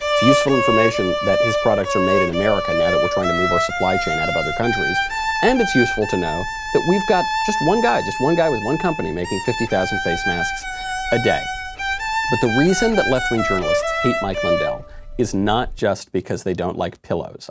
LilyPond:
\new Staff \with { instrumentName = "violin" } { \time 4/4 \tempo 4 = 130 d''4 cis''4 d''2 | cis''4 d''2 e''4 | f''2 g''4 a''4 | g''4 a''2.~ |
a''1 | ais''8 a''8 g''2 fis''4~ | fis''4. g''8 a''4 g''8 fis''8 | g''8 fis''8 e''8 d''8 e''4 d''4 | }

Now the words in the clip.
It's useful information that his products are made in America now that we're trying to move our supply chain out of other countries. And it's useful to know that we've got just one guy, just one guy with one company making 50,000 face masks a day. But the reason that left wing journalists hate Mike Lindell is not just because they don't like pillows.